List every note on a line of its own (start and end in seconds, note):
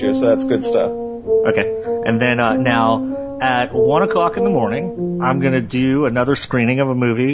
0.00 0.62 C4
0.62 1.23 A#3
1.25 1.84 A3
1.84 2.46 A#3
2.48 3.09 C4
3.09 3.71 C#4
3.73 4.35 A3
4.35 4.96 A#3
4.96 5.58 F3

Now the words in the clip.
year, so that's good stuff. Okay. And then uh, now at one o'clock in the morning, I'm going to do another screening of a movie.